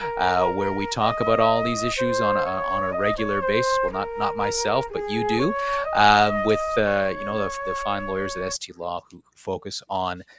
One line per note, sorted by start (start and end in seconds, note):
0.00 0.96 A#4
0.98 1.96 D#5
1.96 2.45 C5
2.45 2.91 C#5
2.91 3.16 D#5
3.17 3.41 C#5
3.41 3.90 C5
3.92 4.89 A#4
4.90 5.39 G#4
5.39 5.83 C#5
5.83 6.81 D#5
6.85 8.55 C#5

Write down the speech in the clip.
uh, where we talk about all these issues on a, on a regular basis. Well, not not myself, but you do, um, with uh, you know the, the, fine lawyers at ST Law who focus on